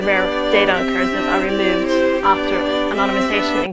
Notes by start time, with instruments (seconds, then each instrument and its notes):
0.00 cello B3, viola D4, violin G4 D5
0.73 cello C4, viola C4, violin E5
1.11 viola D4
1.48 viola E4, violin D5
1.85 violin C5
2.20 cello B3, viola D4, violin D5
2.93 cello C4, viola C4, violin E5
3.30 cello B3, viola D4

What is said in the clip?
rare data occurrences are removed after anonymization in